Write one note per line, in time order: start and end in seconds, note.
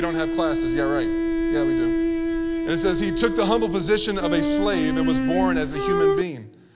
0.00 4.19 E4
4.20 4.69 D4
4.69 5.71 C4
5.74 6.21 G4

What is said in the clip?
don't have classes. Yeah, right. Yeah, we do. And it says he took the humble position of a slave and was born as a human being.